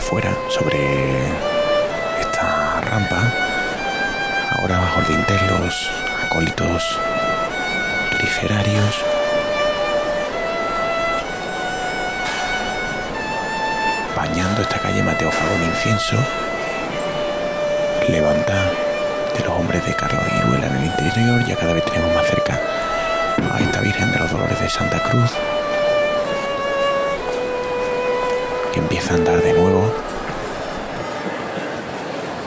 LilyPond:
\new Staff \with { instrumentName = "violin" } { \time 4/4 \tempo 4 = 64 c''4. d''8 e''4 fis''4 | g''4 e''4 fis''4 e''4 | fis''4 d''2 e''4 | fis''2 a''4 e''4~ |
e''2 d''2~ | d''4 e''4 fis''4 d''4 | e''4 fis''4 e''4 d''4 | cis''4 b'2 a'4 | }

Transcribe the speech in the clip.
fuera sobre esta rampa. Ahora bajo el dintel los acólitos turiferarios. Bañando esta calle Mateo Fagón incienso. Levanta de los hombres de Carlos Iruela en el interior. Ya cada vez tenemos más cerca a esta Virgen de los Dolores de Santa Cruz. que empieza a andar de nuevo.